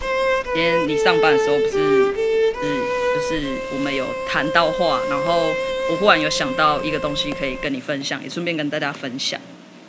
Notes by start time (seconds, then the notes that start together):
0.01 C5
0.44 B4
0.87 A4
1.71 G4
2.15 A4
2.54 B4
3.42 C5